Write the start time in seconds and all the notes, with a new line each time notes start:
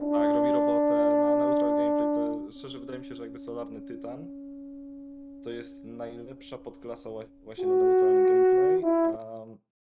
0.00 D4
2.52 C#4
7.58 F#4
8.82 E4